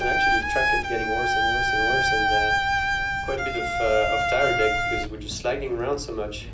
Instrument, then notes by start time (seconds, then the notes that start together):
violin
0.00 G5
0.42 G#5
0.84 G5
3.37 F5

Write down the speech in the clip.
And actually, track kept getting worse and worse and worse, and uh, quite a bit of uh, of tire deck because we're just sliding around so much.